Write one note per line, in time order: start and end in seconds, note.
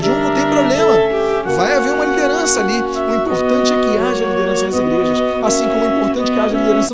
0.00 0.72 G3
0.00 0.73 D4
0.00 0.74 A#4
0.00 1.44 E5
0.73 1.46 A3
0.73 3.26 C#4
0.73 1.10 A4
1.11 1.46 G4
1.44 3.27 A#3
1.44 6.88 F#4
1.44 2.88 F#5
2.94 3.26 E5
3.26 3.96 B3
3.26 4.02 B3
3.26 3.97 D#5
3.96 4.69 F#3
3.96 4.71 A#3
3.96 4.70 C#5
4.71 5.43 B3
4.71 5.44 B3
4.71 5.43 D#5
5.43 6.15 A#3
5.43 6.17 C#4
5.43 6.15 E5
6.15 6.87 B3
6.15 6.50 B3
6.15 6.53 D#5
6.50 6.86 C#4
6.50 6.89 E5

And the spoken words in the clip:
de um, não tem problema. Vai haver uma liderança ali. O importante é que haja liderança nas igrejas, assim como é importante que haja liderança